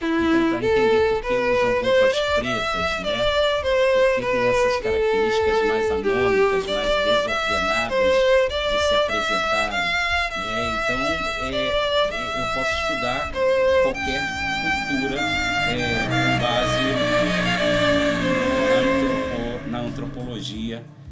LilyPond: \new Staff \with { instrumentName = "violin" } { \time 4/4 \tempo 4 = 99 e'4 a'4 b'4 c''8 d''8 | e''4 d''4 c''4 b'4 | a'2 g'4 d''4 | e''4 c''4 d''4 e''4 |
f''4 e''2 d''4 | e''2 c''4 g''4~ | g''4 f''4 g''8 f''8 dis''4 | d''8 dis''16 f''16 d''4 c''2 | }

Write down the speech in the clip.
e tentar entender por que usam roupas pretas, né? Porque tem essas características mais anômicas, mais desordenadas de se apresentarem, né? Então, é, é eu posso estudar qualquer cultura é, com base na antropologia,